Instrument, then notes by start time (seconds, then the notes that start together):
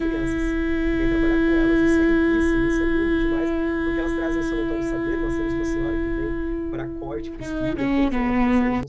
viola
0.00 E4
7.40 D#4
7.76 C#4
8.11 B3